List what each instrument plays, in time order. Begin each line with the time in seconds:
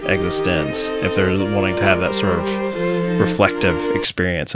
0.00 cello D#3, viola D#4, violin G4 D#5
0.69 cello C4, violin A4
1.35 cello A#3, viola F4, violin A#4 D5
1.72 cello G#3
2.02 cello G3, viola G4, violin C5
2.73 cello F3, viola F4, violin A4
3.03 viola D#4
3.37 cello A#3, viola D4, violin F4 A#4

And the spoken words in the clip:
Existenz if they're wanting to have that sort of reflective experience.